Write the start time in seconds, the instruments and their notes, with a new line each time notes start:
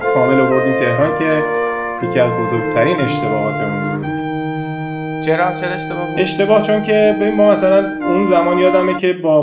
0.00 tuba A3, trombone F4, horn C5, trumpet F5
0.51 trumpet D#5
1.00 tuba A#3, horn A#4, trumpet D5
2.00 tuba F3, horn A4, trumpet C5
2.50 tuba D#3
2.97 tuba D3, horn A#4, trumpet F5
4.01 tuba D#3, trombone D#4, trumpet G5
7.01 tuba D#4
7.99 tuba D4, trombone F4, trumpet F5